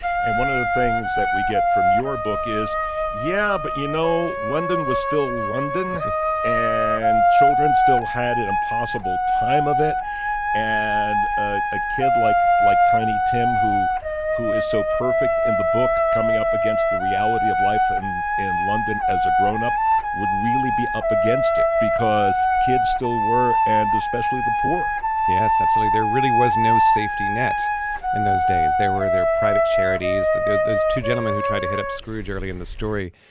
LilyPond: \new Staff \with { instrumentName = "flute" } { \time 4/4 \tempo 4 = 60 f''4 fis''8 f''8 dis''2 | cis''2 dis''4 f''8 fis''8 | gis''4 fis''4 gis''2 | f''4 fis''4 dis''4 e''4~ |
e''4 fis''4 gis''4 fis''8 gis''16 a''16 | gis''4 e''4 fis''4 a''4 | gis''4 a''4 gis''8 a''8 gis''4 | fis''4 e''4 dis''4 cis''4 | }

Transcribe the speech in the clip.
And one of the things that we get from your book is, yeah, but you know, London was still London, and children still had an impossible time of it, and a, a kid like like Tiny Tim who who is so perfect in the book, coming up against the reality of life in, in London as a grown up, would really be up against it because kids still were, and especially the poor. Yes, absolutely. There really was no safety net in those days. There were their private charities. Those, those two gentlemen who tried to hit up Scrooge early in the story,